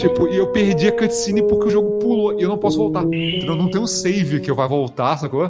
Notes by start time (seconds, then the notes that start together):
0.00 B3
0.68 A#3
1.30 G#3
2.64 D#3
2.99 E3
3.30 F#3